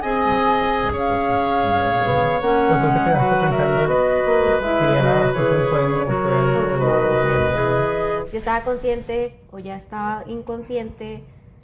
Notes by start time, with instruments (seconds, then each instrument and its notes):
0.00 bassoon C4, clarinet G#4, oboe D#5, flute G#5
0.91 bassoon C#4, oboe C#5, flute F5
2.05 bassoon B3
2.41 bassoon A#3, clarinet C#4, flute F#5
2.76 bassoon G#3
3.10 bassoon F#3, clarinet F#4, oboe B4
3.51 oboe A#4, flute E5
3.85 bassoon B3, oboe B4, flute D#5
4.25 bassoon A#3
4.59 bassoon G#3, clarinet E4, flute E5
4.95 bassoon F#3, clarinet F#4, flute D#5
5.32 bassoon E3, clarinet G#4, flute C#5
5.70 bassoon C#3
6.06 bassoon F#3, clarinet F#4, oboe A#4
6.79 bassoon D#3, oboe B4, flute D#5
7.53 bassoon E3, clarinet G#4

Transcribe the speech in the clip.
no sé qué. Cada cosa, qué miedo Sí. de ahí. Pero tú te quedaste pensando Sí, si era, si fue un sueño o fue algo O si no fue un sueño. realidad, ¿no? Si estaba consciente o ya estaba inconsciente,